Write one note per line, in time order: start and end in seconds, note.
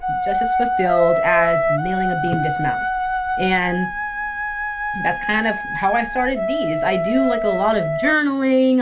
0.00 0.87 F#5
0.87 1.77 E5
1.77 3.59 F#5
3.61 6.33 G#5
6.34 8.13 E5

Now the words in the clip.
just as fulfilled as nailing a beam dismount? And that's kind of how I started these. I do like a lot of journaling.